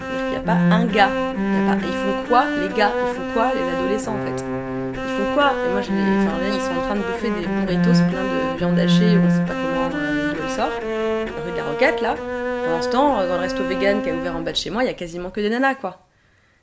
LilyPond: \new Staff \with { instrumentName = "cello" } { \time 4/4 \tempo 4 = 133 c'4 f4 c'4 g4 | c'4 d'4 b4 c'4~ | c'4 c2 c'4 | b4 g4 c'4. ais8 |
gis8 g8 f4 c'4 f4~ | f4 c'4 d'4 c'8 ais8 | a4 ais2 b4~ | b4 c'2. | }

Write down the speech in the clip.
C'est-à-dire qu'il n'y a pas un gars. Y a pas... Ils font quoi les gars? Ils font quoi les adolescents en fait? Ils font quoi? Et moi je les... Enfin ils sont en train de bouffer des burritos pleins de viande hachée, on sait pas comment euh, d'où elle sort. La rue de la Roquette là. Pendant ce temps, euh, dans le resto vegan qui a ouvert en bas de chez moi, il y a quasiment que des nanas quoi.